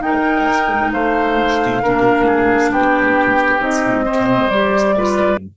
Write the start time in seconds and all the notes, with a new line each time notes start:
0.00 D#4 A#4 G5
0.92 A3 C5 F5
1.82 A#3 D4 A#4
2.26 G#4
2.71 B3 G4 G5
3.59 C4 D#4 D#5
4.04 C4 C5
4.49 G3 G4 D5
4.96 F4 B4